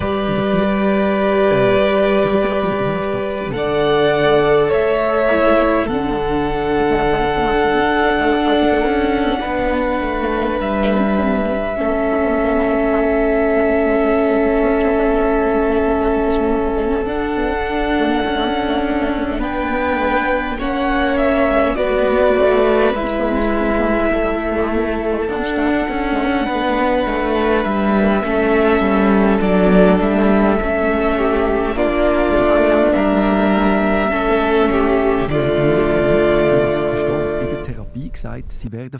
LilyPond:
<<
  \new Staff \with { instrumentName = "violin" } { \time 4/4 \tempo 4 = 51 d''2. fis''4 | e''4 fis''2.~ | fis''4 e''2.~ | e''2~ e''8 fis''4.~ |
fis''8 g''4 fis''8 e''8 d''4 e''8~ | e''4. fis''2 e''8~ | e''4 d''8 e''4. d''4 | e''2 d''2 | }
  \new Staff \with { instrumentName = "violin" } { \time 4/4 b'2. d''4 | cis''4 a'2. | b'2 a'2~ | a'1~ |
a'8 b'4 cis''4 b'4.~ | b'8 a'2 b'4. | a'2~ a'8 g'8 f'4 | ais'4 a'8 g'8 f'2 | }
  \new Staff \with { instrumentName = "viola" } { \time 4/4 g'2. a'4~ | a'8 e'8 d'2.~ | d'2 cis'2~ | cis'2~ cis'8 d'4.~ |
d'4. cis'4 fis'4 e'8~ | e'4. d'2~ d'8 | cis'4 d'4 cis'4 d'4~ | d'4 cis'4 a2 | }
  \new Staff \with { instrumentName = "cello" } { \time 4/4 g2. d4 | a4 d2 d'8 cis'8 | b8 a8 g4 a2~ | a2~ a8 d'4 cis'8~ |
cis'8 b4 ais4 b8 a8 gis8~ | gis8 a4 d'8 cis'8 b8 a8 g8 | a8 g8 fis8 g8 a4 ais8 a8 | g4 a4 d2 | }
>>